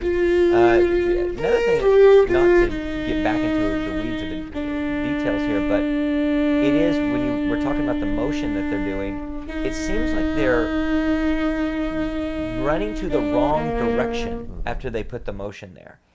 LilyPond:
\new Staff \with { instrumentName = "viola" } { \time 4/4 \tempo 4 = 133 f'2. ais'4 | g'4 f'4 dis'2~ | dis'2 d'2~ | d'1~ |
d'1~ | d'4 dis'2.~ | dis'1~ | dis'4 d'4 ais2 | }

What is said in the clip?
Uh, another thing, that, not to get back into the weeds of the uh, details here, but it is when you we're talking about the motion that they're doing. It seems like they're running to the wrong direction after they put the motion there.